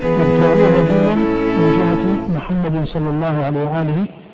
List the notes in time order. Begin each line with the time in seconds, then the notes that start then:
0.00 E3 B3 G#4 B4
0.57 C4
0.87 D4
1.13 A2 C#4 E4 A4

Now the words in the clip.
يبتغون دينا من جهة محمد صلى الله عليه وآله